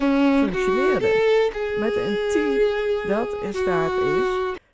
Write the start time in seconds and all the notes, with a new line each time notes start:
0.00 C#4
0.53 F#4
1.00 A4
1.53 G#4
3.53 F#4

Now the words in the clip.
functioneerde. Met een team dat in staat is